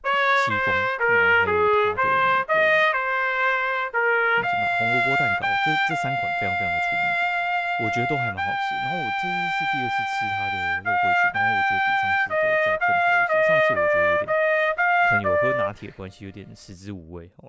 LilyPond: \new Staff \with { instrumentName = "trumpet" } { \time 4/4 \tempo 4 = 122 cis''4 c''4 ais'4 gis'4 | c''4 dis''4 c''2 | ais'4 f''2 g''4 | f''1~ |
f''4 g''2.~ | g''2 f''4 g''4~ | g''4 dis''4 f''4 dis''4 | d''4 dis''4 f''4 d''4 | }